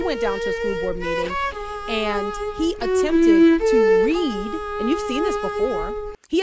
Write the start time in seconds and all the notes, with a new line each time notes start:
0.00 A#4
1.01 B4
1.29 C#5
1.51 G#4
2.81 F#4
3.09 E4
3.60 A4
4.13 G#4